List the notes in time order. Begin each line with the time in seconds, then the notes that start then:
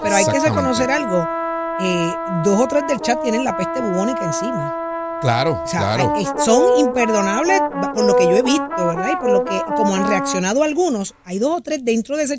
0.00 D#4
0.54 E4
3.00 D#4
3.46 E4
5.99 D4
6.22 C#4
6.36 D4
6.46 B3
6.98 E4
7.45 D4
7.70 C#4
7.94 B3
8.46 C#4
8.69 E4
8.95 F#4
9.20 B3
9.45 E4
9.68 D4
9.93 C#4